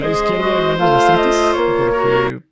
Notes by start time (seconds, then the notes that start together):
0.00 G#3 G#4 C5 D#5
0.38 F#4
0.77 A3 F4 F5
1.16 D#5
1.53 A#3 C#5
1.91 F#4 A#4